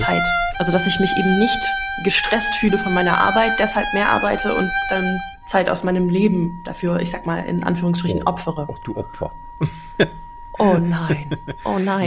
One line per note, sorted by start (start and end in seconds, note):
0.00 0.53 F5
0.53 2.14 G5
2.14 2.68 G#5
2.68 3.75 G5
3.75 4.29 G#5
4.33 5.35 G5
5.35 11.78 A#5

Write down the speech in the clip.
Zeit. Also, dass ich mich eben nicht gestresst fühle von meiner Arbeit, deshalb mehr arbeite und dann Zeit aus meinem Leben dafür, ich sag mal, in Anführungsstrichen oh, opfere. Auch du Opfer. Oh nein, oh nein.